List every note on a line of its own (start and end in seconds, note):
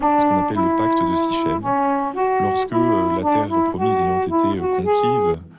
0.00 0.53 D4
0.53 1.60 E4
1.60 2.13 C#4
2.13 2.67 F#4
2.68 3.20 E4
3.20 3.47 D4
3.47 3.74 E4
3.75 4.27 F#4
4.27 4.54 E4
4.58 4.82 F#4
4.82 5.34 G#4